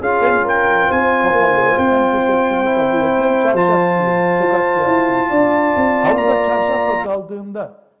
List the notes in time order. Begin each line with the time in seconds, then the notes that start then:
0.00 C#4 F4 G#4 F5
0.44 A#4 G5
0.87 C4 C5 G#5
1.31 A#3
1.77 C4 G5
2.65 E4
3.53 F3 F4 A5
4.42 F4
4.85 E4
5.29 D4 D5
5.76 C4
6.17 A#3 A#5